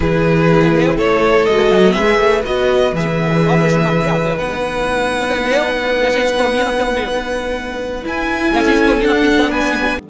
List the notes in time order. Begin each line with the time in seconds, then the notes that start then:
0.00 E3 E4 G#4 B4
0.96 A3 A4 C#5
1.45 G#3 F#4 D#5
1.71 F#3
1.92 G#3 G#4 B4 E5
2.18 A3
2.44 B3 F#4 D#5
2.92 E3 G#4 E5
4.38 B3 D#4 F#5
8.03 E4 G#5
8.52 C#4 A4
9.01 D4 F#5
9.48 B3 B4 G#5